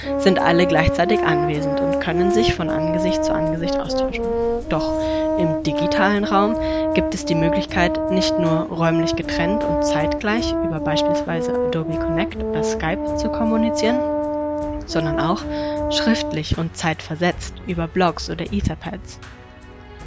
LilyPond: \new Staff \with { instrumentName = "horn" } { \time 4/4 \tempo 4 = 117 cis'2 f'4 cis'4 | f'4 dis'2 cis'8 c'8 | ais4 dis'2 d'4 | dis'2 d'4 dis'4~ |
dis'4 e'4 d'2 | e'4 d'4 b4 e'4 | a4 d'2.~ | d'4 e'4 d'2 | }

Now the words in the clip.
sind alle gleichzeitig anwesend und können sich von Angesicht zu Angesicht austauschen. Doch im digitalen Raum gibt es die Möglichkeit, nicht nur räumlich getrennt und zeitgleich über beispielsweise Adobe Connect oder Skype zu kommunizieren, sondern auch schriftlich und zeitversetzt über Blogs oder Etherpads.